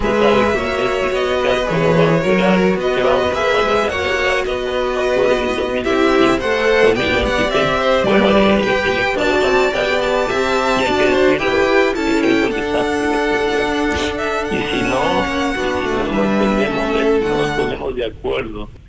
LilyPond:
<<
  \new Staff \with { instrumentName = "violin" } { \time 4/4 \tempo 4 = 108 e''2 dis''4 cis''4~ | cis''4 dis''4 e''4 fis''4 | dis''2~ dis''8 e''4 fis''8~ | fis''8 g''8 fis''8 e''4 d''4 g''8~ |
g''8 a''4 g''8 a''2~ | a''8 g''4 a''8 g''8 fis''4.~ | fis''4. e''8 fis''2~ | fis''4 e''2 fis''4 | }
  \new Staff \with { instrumentName = "violin" } { \time 4/4 b'4 cis''4. b'4. | ais'4 b'2 cis''4 | b'2~ b'8 g'4 c''8~ | c''8 d''4. c''8 b'4.~ |
b'8 d''2 e''4 d''8 | c''8 b'4 a'2~ a'8~ | a'2. cis''4 | fis'4 b'4 a'2 | }
  \new Staff \with { instrumentName = "viola" } { \time 4/4 gis'4 fis'2 gis'4 | fis'2 gis'4 fis'4~ | fis'2~ fis'8 e'4 a'8~ | a'8 g'2.~ g'8~ |
g'8 fis'4 g'2 fis'8~ | fis'8 g'4 e'4 d'4.~ | d'2. cis'4 | d'2 cis'4 a4 | }
  \new Staff \with { instrumentName = "cello" } { \time 4/4 gis4 ais4 b4 e4 | fis4 b4 ais8 gis8 ais4 | b2~ b8 c'4 a8~ | a8 b4 c'4 g4 g'8~ |
g'8 d'8 c'8 b4 c'4 d'8~ | d'8 e'4 cis'4 d'4.~ | d'2~ d'8 cis'8 b8 ais8 | b8 a8 g4 a4 d4 | }
>>